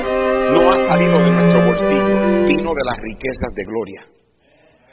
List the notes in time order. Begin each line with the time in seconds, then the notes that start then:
0.00 C4 G4 C5 D#5
0.87 F3 G#4 D5
1.77 G3 G4 B4
2.21 F4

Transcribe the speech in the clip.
no ha salido de nuestro bolsillo, vino de las riquezas de gloria.